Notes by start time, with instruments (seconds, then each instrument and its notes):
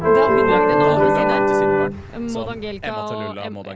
0.00 tuba A3, trombone E4, horn A4, trumpet C5
0.28 tuba G3
0.46 tuba F#3, trombone D4
0.71 tuba D3
0.95 tuba G3, horn G4, trumpet B4